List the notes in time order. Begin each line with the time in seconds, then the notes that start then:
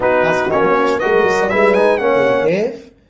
0.00 B3 D#4 F#4 B4
0.50 A#3 C#4 C#5
0.99 G#3 F#4 A#4 D#5
1.23 F#3
1.49 G#3 E4 B4 E5
1.73 D#4 G#5
1.97 A#3 C#4 C#5 F#5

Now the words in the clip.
پس خانم 82 ساله AF